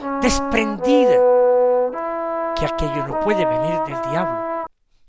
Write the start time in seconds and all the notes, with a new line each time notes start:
0.00 C#4
0.78 B3
1.92 E4
3.11 D#4
3.90 E4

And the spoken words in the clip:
desprendida, que aquello no puede venir del diablo,